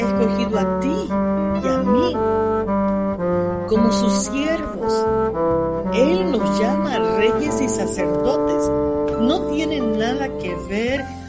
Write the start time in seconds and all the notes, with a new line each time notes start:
0.00 G3
0.51 F#3
1.08 G3
1.61 C4
1.83 B3
2.12 A3
2.65 G3
3.17 F3
3.73 G3
4.23 G#3
4.80 A3
5.32 E3
5.83 F#3
6.37 G3
6.91 A3
7.42 A2
7.95 D3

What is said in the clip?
ha escogido a ti y a mí como sus siervos. Él nos llama reyes y sacerdotes. No tiene nada que ver